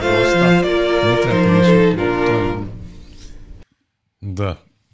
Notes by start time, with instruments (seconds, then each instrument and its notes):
0.00 cello A3, viola F4, violin C5 F5
0.33 cello F3
0.62 cello A#3, violin A#4 D5
1.28 cello F3, viola D#4, violin C5
1.47 viola D4
1.65 viola D#4, violin A4
1.95 cello A#2, viola D4, violin F4 A#4